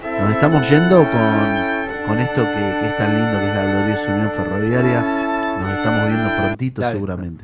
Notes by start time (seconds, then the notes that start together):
0.00 C4 E4 A4 E5
0.51 F#5
0.94 C#4 G5
1.89 D4 F#5
4.69 C#4 E4 A5
5.64 D4 F#5
6.10 E4 G5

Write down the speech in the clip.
nos estamos yendo con, con esto que, que es tan lindo que es la gloriosa Unión Ferroviaria, nos estamos viendo prontito Dale, seguramente.